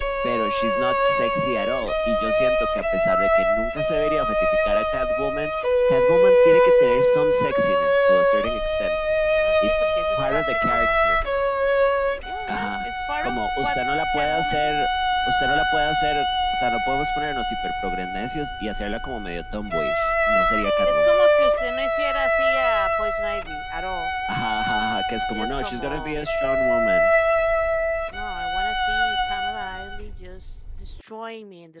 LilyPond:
\new Staff \with { instrumentName = "violin" } { \time 4/4 \tempo 4 = 64 cis''2 dis''4 e''4 | dis''2 b'2 | cis''4 dis''2 e''4 | cis''4 fis''2.~ |
fis''1~ | fis''4 e''4 d''4 e''4~ | e''4 fis''2. | e''2 fis''2 | }